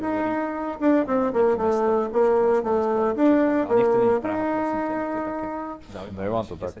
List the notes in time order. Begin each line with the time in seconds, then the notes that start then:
0.00 D#4
0.80 D4
1.06 C4
1.33 A#3
1.57 A3
2.12 A#3
2.63 A3
3.15 D4
3.68 A#3
4.22 D#4